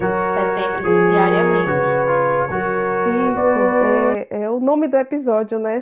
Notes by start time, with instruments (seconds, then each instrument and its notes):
0.00 tuba F#3, trombone F#4, horn A#4, trumpet C#5
0.84 tuba F3, trombone G#4, horn G#4
1.27 horn A#4
1.65 tuba C#3, trombone F#4, horn B4
2.07 trombone F4
2.49 tuba F#3, trombone F#4, horn A#4
3.34 tuba B3, horn B4, trumpet D5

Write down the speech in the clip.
Setembro-se Diariamente. Isso, é, é, o nome do episódio, né?